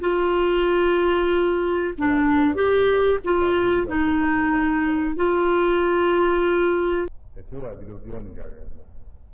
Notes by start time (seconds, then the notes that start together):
0.00 F4
1.98 D4
2.54 G4
3.24 F4
3.87 D#4
5.16 F4